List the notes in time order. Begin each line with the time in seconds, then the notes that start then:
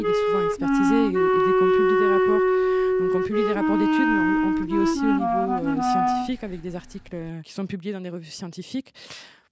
0.00 G#4
0.58 C#4
1.11 F#4
3.29 G#4
3.55 D#4
4.67 E4
4.95 C#4
5.19 A#3
5.45 B3
5.61 C#4
5.74 B3